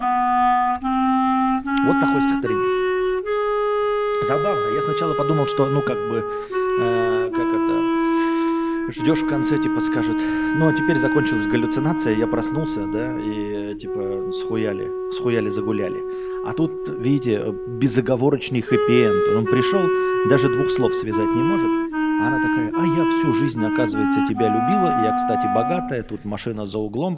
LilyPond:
\new Staff \with { instrumentName = "clarinet" } { \time 4/4 \tempo 4 = 74 b4 c'4 cis'4 fis'4 | gis'1 | fis'4 e'2 dis'4~ | dis'1~ |
dis'4 fis'2.~ | fis'2. gis'4 | fis'2 e'4 dis'4 | e'4 dis'8 cis'8 b2 | }